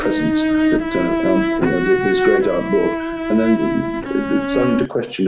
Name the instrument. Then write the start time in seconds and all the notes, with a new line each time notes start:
cello
0.00 D#4
0.80 E4
1.65 F#4
2.40 E4
4.04 C#4